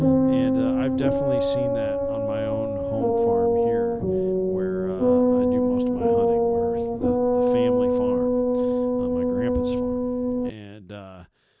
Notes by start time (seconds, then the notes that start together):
0.00 C4
1.02 C#4
3.00 A#3
4.00 F#3
4.99 B3
6.00 A#3
7.02 B3